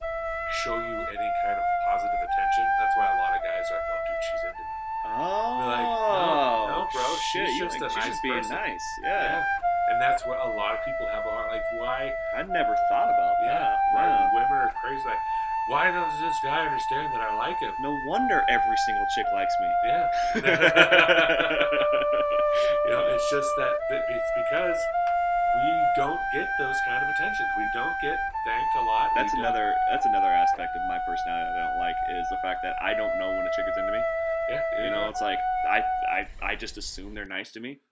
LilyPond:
\new Staff \with { instrumentName = "flute" } { \time 4/4 \tempo 4 = 53 e''4 f''4 g''4 e''4 | a''1 | g''8 f''8 e''2 f''4 | g''4 a''2. |
g''4 f''4 e''4 d''4~ | d''4 e''4 f''4 g''4~ | g''4 a''4 fis''8 g''8 fis''4~ | fis''4 e''2 fis''4 | }